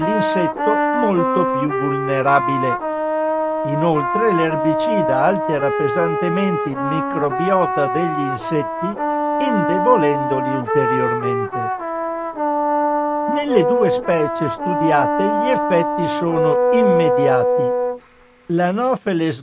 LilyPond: \new Staff \with { instrumentName = "trombone" } { \time 4/4 \tempo 4 = 107 dis'4 d'4 c'4 g'4 | f'4 dis'2 f'4 | dis'2 gis'2 | cis'4 fis'2 e'4 |
d'2. a'4 | g'8 fis'8 e'4 d'2 | b4 e'4 d'2~ | d'4 b2. | }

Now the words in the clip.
l'insetto molto più vulnerabile. Inoltre l'erbicida altera pesantemente il microbiota degli insetti, indebolendoli ulteriormente. Nelle due specie studiate gli effetti sono immediati L'Anopheles